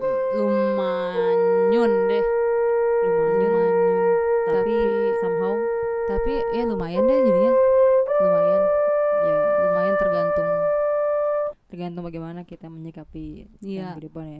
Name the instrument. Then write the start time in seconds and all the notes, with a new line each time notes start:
horn
0.00 C5
1.14 A#4
6.93 C5
8.06 D5